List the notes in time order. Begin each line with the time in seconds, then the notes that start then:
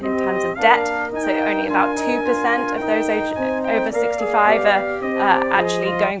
0.00 C4 G4 D#5
0.55 A#3 D4 A#4 F5
1.10 D#4 G5
1.66 D4 F4 G#5
1.95 D#4
2.24 F4
2.76 D#4 G5
3.34 C4 C5 G#5
3.63 G5
3.89 A#3 A#4 D5 F5
4.19 G#4
4.44 B3 G4
5.01 C4 C5 D#5
5.28 D5
5.54 F3 G#4 D#5
5.85 F4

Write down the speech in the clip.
in terms of debt. So only about 2% of those age, over 65 are uh, actually going